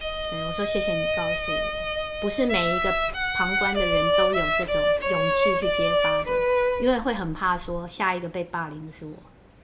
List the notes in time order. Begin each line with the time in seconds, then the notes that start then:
0.00 D#5
2.49 E5
3.14 F#5
3.74 D5
4.33 E5
4.68 D5
5.01 C#5
5.62 D5
6.25 B4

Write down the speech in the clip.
对，我说谢谢你告诉我，不是每一个旁观的人都有这种勇气去揭发的，因为会很怕说下一个被霸凌的是我。